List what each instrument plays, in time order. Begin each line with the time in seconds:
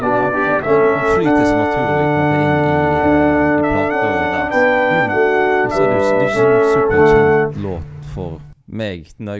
0.00 tuba B3, trombone D4, horn F#4, trumpet D5
0.32 horn D4, trombone G4
0.62 tuba A3, trombone C#4, horn A4, trumpet E5
1.21 trombone D4, tuba D4, trumpet F#5
1.81 tuba D3
3.02 tuba D4
3.62 trumpet E5
3.90 tuba C#4, trumpet F#5
4.49 tuba B3, horn B4, trumpet G5
5.08 tuba A3, horn F#4, trumpet F#5
5.70 tuba G3, horn B4, trumpet E5
6.32 tuba A3, trombone C#4, horn A4
6.89 tuba D3, trombone A3, trumpet F#5